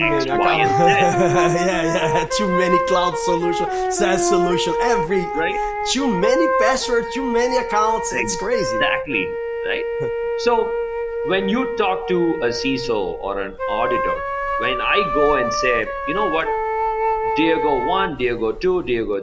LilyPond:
\new Staff \with { instrumentName = "flute" } { \time 4/4 \tempo 4 = 106 e'8 f'8 g'4 f'4 e'8 ais'8 | c''4. ais'8 gis'8 fis'8 f'4 | ais'4 gis'4. ais'8 c''4 | ais'2. c''4 |
ais'1~ | ais'1 | c''4 cis''4 d''2 | cis''4 a'2. | }